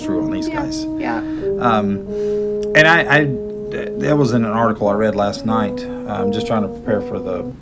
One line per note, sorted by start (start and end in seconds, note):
0.00 1.36 D#4
1.40 2.05 G3
2.05 4.78 G#3
4.80 5.47 C#4
5.47 6.15 B3
6.15 6.84 A#3
6.85 7.52 B3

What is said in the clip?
true on these yeah. guys. Yeah. Um, and I, I that was in an article I read last night. I'm just trying to prepare for the